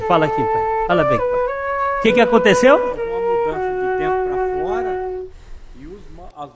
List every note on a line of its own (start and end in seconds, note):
0.00 0.88 A4
0.89 1.18 D5
1.18 1.47 B4
1.47 2.06 C#5
2.07 2.95 B4
2.96 3.52 A#4
3.52 5.28 F#4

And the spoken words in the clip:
fala aqui em pé. Fala bem, pai. O que que aconteceu? Mudança de dentro para fora e os, as